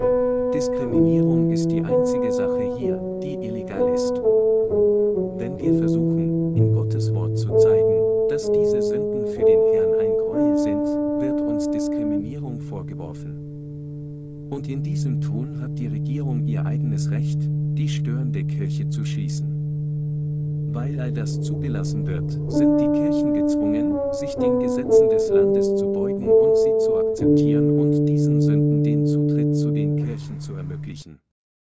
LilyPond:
\new Staff \with { instrumentName = "tuba" } { \time 4/4 \tempo 4 = 64 b4 e4 b4 fis4 | b8 a8 gis8 fis8 e4 a,4 | a4 gis4 a4 d'4~ | d'4 d2.~ |
d1~ | d1 | d'4. cis'8 b8 a8 g4 | a4 d2. | }